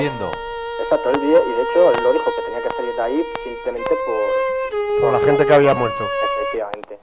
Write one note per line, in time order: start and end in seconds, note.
0.00 3.75 A#4
3.77 4.70 C5
4.70 5.62 G#4
5.62 6.56 C#5